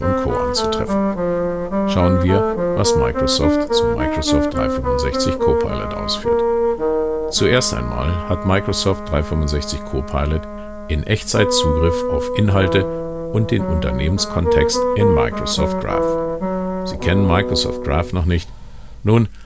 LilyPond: \new Staff \with { instrumentName = "bassoon" } { \time 4/4 \tempo 4 = 106 c'8 b8 a8 g8 f4 g8 c'8 | a8 f8 ais8 c'8 d'8 ais8 dis'8 d'8 | c'8 b8 c'8 ais8 gis4 ais4 | dis4 gis2.~ |
gis1 | b2 e2 | fis4 gis8 ais8 b8 ais8 gis8 fis8 | e4 fis4 b,2 | }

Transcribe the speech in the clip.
und Co. anzutreffen. Schauen wir, was Microsoft zu Microsoft 365 Copilot ausführt. Zuerst einmal hat Microsoft 365 Copilot in Echtzeit Zugriff auf Inhalte und den Unternehmenskontext in Microsoft Graph. Sie kennen Microsoft Graph noch nicht? Nun,